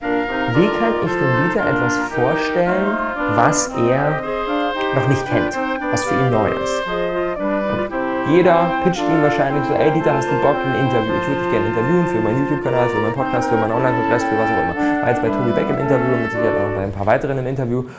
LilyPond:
<<
  \new Staff \with { instrumentName = "flute" } { \time 4/4 \tempo 4 = 114 f''4 d''4 c''4 ais'4~ | ais'4 c''4 d''4 dis''4~ | dis''8 f''8 g''2~ g''8 f''8 | dis''8 d''8 dis''4 d''4 c''4 |
g''4 f''4 g''4 a''4 | g''4 a''2. | ais''4 g''4 a''4 g''4 | fis''4 e''2 d''4 | }
  \new Staff \with { instrumentName = "oboe" } { \time 4/4 ais'2 a'4 f'4 | g'4 f'2 dis'8 g'8 | c''2 b'8 c''8 d''4 | c''2 b'4 g'4 |
c''4 a'4 c''2~ | c''1 | d''4 c''8 ais'8 a'2~ | a'4 b'4 a'2 | }
  \new Staff \with { instrumentName = "clarinet" } { \time 4/4 d'8 dis'8 f'4. dis'8 d'4 | dis'4 a4 d'4 c'4 | gis'4 g'4 f'8 dis'8 d'8 g'8~ | g'4 gis'8 f'8 d'8 dis'16 f'16 e'4~ |
e'4 f'4 e'4 f'4~ | f'8 e'8 f'2.~ | f'4 dis'4 e'2 | d'4. cis'16 b16 cis'4 fis'4 | }
  \new Staff \with { instrumentName = "bassoon" } { \time 4/4 ais,8 c8 d8 dis8 f4 ais,4 | dis4 dis'4 b4 c'4~ | c'8 d'8 dis'4 d'8 c'8 b4 | c'4 f4 g4 c4 |
c'4 d'4 c'8 ais8 a8 ais8 | c'4 f2. | ais4 c'4 cis'2 | d'4 g4 a4 d4 | }
>>